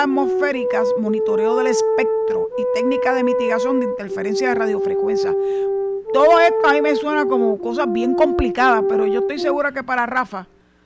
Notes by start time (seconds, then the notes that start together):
0.00 F#4
0.52 B4
1.02 A4
2.50 B4
4.07 G4
6.05 A4
7.07 G4
7.58 F4
8.57 G4
9.36 F4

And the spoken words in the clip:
atmosféricas, monitoreo del espectro y técnica de mitigación de interferencia de radiofrecuencia. Todo esto a mí me suena como cosas bien complicadas, pero yo estoy segura que para Rafa